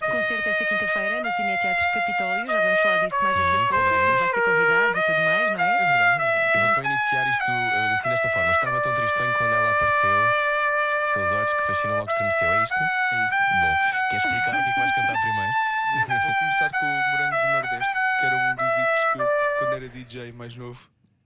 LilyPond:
\new Staff \with { instrumentName = "trumpet" } { \time 4/4 \tempo 4 = 97 dis''2 f''2 | dis''4 cis''4 c''4 ais'4 | dis''4 f''4 e''4 gis''4 | fis''4 e''4 d''2~ |
d''2.~ d''8 e''8~ | e''8 fis''4 g''4 fis''4 g''8~ | g''8 a''4. g''4 fis''4 | e''8 fis''16 g''16 fis''4 e''4 d''4 | }